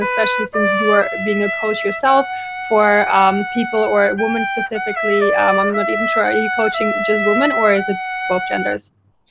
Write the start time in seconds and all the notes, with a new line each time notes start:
0.00 B4
0.53 D5
1.01 E5
2.05 F#5
4.17 G5
4.74 F#5
4.96 E5
5.20 D5
5.73 E5
6.24 F#5
6.73 E5
7.75 F#5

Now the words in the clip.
especially since you are being a coach yourself for um, people or women specifically. Um, I'm not even sure. Are you coaching just women or is it both genders?